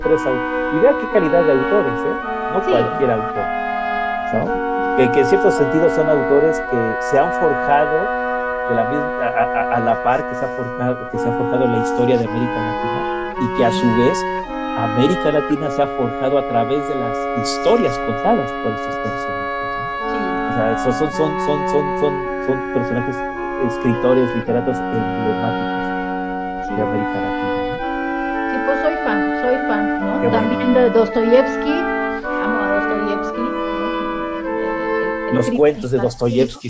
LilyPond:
<<
  \new Staff \with { instrumentName = "flute" } { \time 4/4 \tempo 4 = 54 b'4 cis''4 dis''4 f''4 | fis''4 e''4 dis''2~ | dis''2 fis''4 gis''4 | ais''4 gis''4 f''2~ |
f''2 fis''4 a''4 | gis''2 fis''2~ | fis''4 g''4 fis''4 e''4~ | e''4 d''2 c''4 | }
  \new Staff \with { instrumentName = "oboe" } { \time 4/4 fis'2. gis'4 | fis'1~ | fis'2. b'4 | cis''4 dis''4 cis''2~ |
cis''1~ | cis''4. b'8 ais'2 | b'4. a'4. b'4 | a'8 g'8 fis'4 b'4 a'4 | }
  \new Staff \with { instrumentName = "clarinet" } { \time 4/4 dis'4 cis'4 b2 | cis'2 b2~ | b2 cis'4 dis'8 f'8 | fis'4 dis'8 gis'2~ gis'8~ |
gis'2 cis'4 fis'4~ | fis'4 f'4 cis'2 | d'4 e'4 d'2 | cis'4 d'4 e'2 | }
  \new Staff \with { instrumentName = "bassoon" } { \time 4/4 b4 ais4 a4 gis4 | ais2 b2~ | b2 ais4 gis4 | fis4 c'4 cis'2~ |
cis'2 a8 gis8 fis4 | cis'4 cis4 fis2 | b4 cis'4 d'4 g4 | a4 b8 a8 gis4 a4 | }
>>